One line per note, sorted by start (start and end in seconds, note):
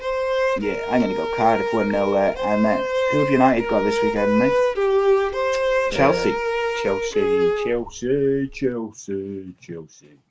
0.00 0.59 C5
0.60 2.35 A#4
2.35 3.53 C5
3.58 4.16 A#4
4.16 4.75 B4
4.75 5.32 G4
5.32 5.92 C5
5.93 7.12 A#4
7.13 7.72 G#4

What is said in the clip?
Yeah, I'm going to go Cardiff 1 0 there. And then who have United got this weekend, mate? Chelsea. Chelsea, Chelsea, Chelsea, Chelsea.